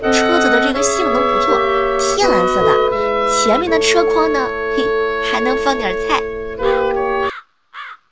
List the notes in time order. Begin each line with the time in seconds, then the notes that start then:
0.00 C4 A4 D#5 F#5
0.71 C#4 G#4 C#5 E5
1.11 B3
1.46 A#3 G4
2.19 B3 F#4 B4 D#5
2.60 A3
2.91 G#3 E4 E5
3.65 A3 A4 C#5
6.57 A#3 G4 B4
6.95 C#5